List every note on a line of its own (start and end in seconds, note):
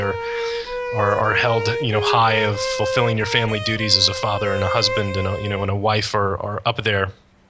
0.00 0.63 A#4
0.65 1.23 B4
1.23 1.86 A#4
1.89 2.21 G#4
2.22 2.51 A#4
2.51 3.15 C5
3.20 3.48 A#4
3.48 3.77 D#5
3.77 5.67 C5